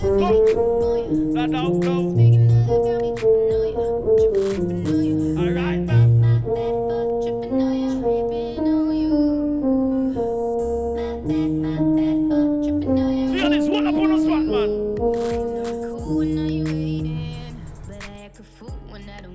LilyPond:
\new Staff \with { instrumentName = "tuba" } { \time 4/4 \tempo 4 = 112 g8 a8 ais4 dis4 f4 | ais,4 ais4 a4 ais8 a8 | g8 f8 dis4 f4 ais,4 | ais2 c'4 ais4 |
dis'4 d'4 c'4 ais4~ | ais4 dis4 dis'4 d'4 | c'4 d'4 dis'4 gis4 | ais2 dis2 | }